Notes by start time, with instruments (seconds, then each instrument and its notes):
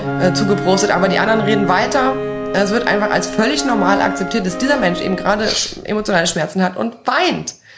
0.00 double bass C#3, viola C#4, flute G#4, clarinet F5
0.47 viola D#4
0.91 double bass F3, viola C#4
1.36 double bass C#3
1.78 double bass G#3, viola C4, clarinet D#5
3.53 viola C#4, double bass C#4, clarinet F5
4.46 double bass C4, viola D#4, clarinet D#5